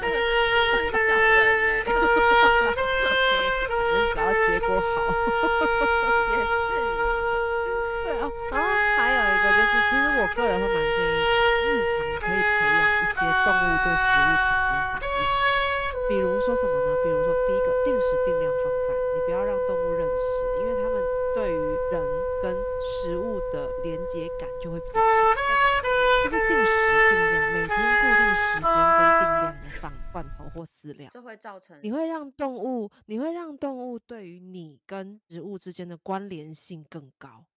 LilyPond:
\new Staff \with { instrumentName = "oboe" } { \time 4/4 \tempo 4 = 65 ais'4 a'4 ais'4 c''4 | ais'8 a'8 ais'2.~ | ais'4~ ais'16 gis'2 ais'8.~ | ais'4~ ais'16 gis'4 fis'4.~ fis'16~ |
fis'16 cis''4 b'2~ b'8.~ | b'1~ | b'2. a'8 cis''8 | b'8 a'4. gis'4 e'4 | }